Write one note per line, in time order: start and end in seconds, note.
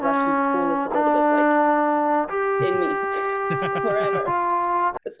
0.00 0.90 C#4
0.94 2.28 D4
2.29 4.26 G4
4.26 4.93 F4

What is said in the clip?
Russian school is a little bit like in me forever. it's